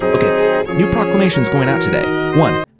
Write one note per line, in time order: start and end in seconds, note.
0.00 0.67 F#3
0.00 0.65 C4
0.00 0.65 D#4
0.00 0.65 G#4
0.65 1.34 F3
0.65 1.32 C#4
0.65 1.32 G#4
0.65 1.98 C#5
1.32 1.65 F#3
1.32 2.64 F#4
1.32 2.32 A#4
1.65 1.98 E3
1.98 2.64 D#3
1.98 2.64 D#5
2.32 2.64 C5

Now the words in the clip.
Okay, new proclamations going out today. One,